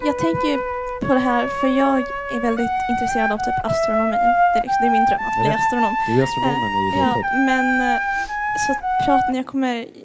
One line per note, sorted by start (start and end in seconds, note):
0.00 1.01 B4
1.01 2.56 C#5
2.56 3.08 F#5
3.08 3.34 G5
3.36 3.62 F#5
3.65 4.11 E5
4.11 4.63 F5
4.66 5.17 G5
5.17 6.20 A5
6.20 7.22 A#5
7.22 8.25 G5
8.27 8.79 G#5
8.80 9.32 F#5